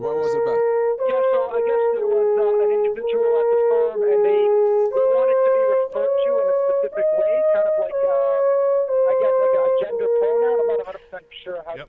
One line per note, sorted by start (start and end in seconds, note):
0.00 0.98 A#4
0.98 1.48 C5
1.51 1.96 A#4
1.96 2.95 G#4
3.00 3.93 A#4
3.93 4.91 G#4
4.91 5.89 C5
5.92 6.90 C#5
6.92 7.90 D#5
7.90 8.88 C#5
8.88 9.86 C5
9.89 10.87 A#4